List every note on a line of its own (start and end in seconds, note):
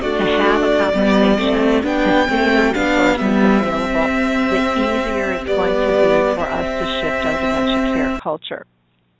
0.00 0.93 A3
0.00 0.92 D4
0.00 0.90 F#4
0.00 1.82 D5
0.90 1.38 G3
0.90 1.38 B3
0.90 8.17 G4
1.38 1.83 A3
1.38 1.83 C4
1.83 2.28 B3
1.83 2.27 D4
1.83 2.74 G5
2.27 2.74 A3
2.27 2.73 C4
2.73 3.20 B3
2.73 3.17 D4
2.73 3.17 F5
3.17 3.64 G3
3.17 3.62 B3
3.17 5.44 E5
3.64 5.45 C4
5.45 6.36 G3
5.45 6.37 B3
5.45 6.38 D5
6.37 8.19 C4
6.37 8.20 E5